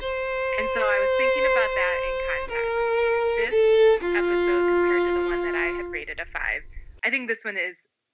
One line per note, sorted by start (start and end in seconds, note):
0.00 2.48 C5
2.48 3.47 A#4
3.50 4.00 A4
4.01 5.99 F4